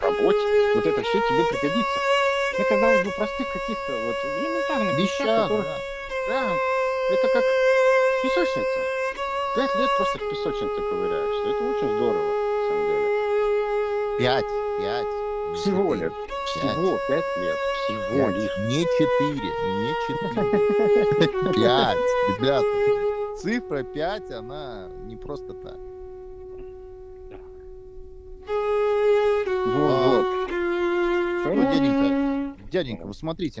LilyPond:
\new Staff \with { instrumentName = "violin" } { \time 4/4 \tempo 4 = 59 gis'4 ais'8 cis''4 c''8 cis''4~ | cis''2 c''2~ | c''4 cis''4 gis'2~ | gis'1 |
cis''2~ cis''8 b'8 ais'4 | gis'4 fis'8 b'8 gis'4 fis'4~ | fis'1 | gis'4 fis'4 f'4 cis'4 | }